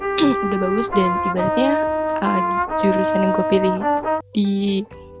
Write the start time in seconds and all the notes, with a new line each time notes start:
0.00 G4
0.91 F4
1.37 D#4
2.23 F4
2.69 D#4
3.80 D4
4.04 D#4